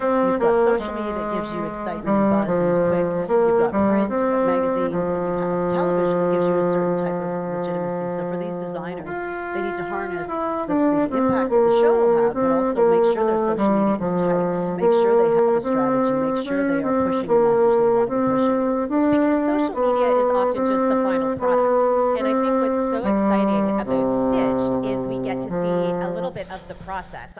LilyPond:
\new Staff \with { instrumentName = "bassoon" } { \time 4/4 \tempo 4 = 73 c'8 ais8 gis4. g8 f4 | ais8 g8 c'4 f2~ | f2. f'4~ | f'8 e'8 d'8 c'8 ais4 c'8 ais8 |
a8 g8 f4 ais4 c'4 | cis'8 c'8 ais4 c'4 d'4 | b4 c'4 b4 c'4 | g4 c2 f4 | }